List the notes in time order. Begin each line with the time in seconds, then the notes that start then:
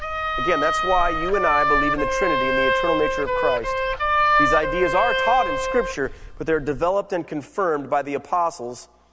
0.00 D#5
1.32 D5
1.97 C5
3.26 B4
3.63 C5
3.99 D5
4.62 C5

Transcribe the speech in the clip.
Again, that's why you and I believe in the Trinity and the eternal nature of Christ. These ideas are taught in Scripture, but they're developed and confirmed by the apostles